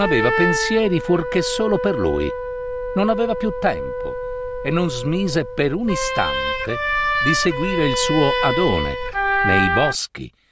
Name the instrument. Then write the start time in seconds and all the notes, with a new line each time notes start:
oboe
0.00 A4
0.81 B4
5.87 C5
6.68 D5
7.49 B4
9.13 G4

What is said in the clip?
aveva pensieri fuorché solo per lui. Non aveva più tempo e non smise per un istante di seguire il suo Adone nei boschi